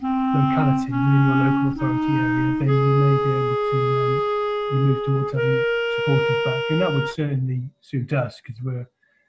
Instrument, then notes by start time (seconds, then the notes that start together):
clarinet
0.00 C4
0.88 C#4
1.75 D#4
2.65 G#4
5.34 A#4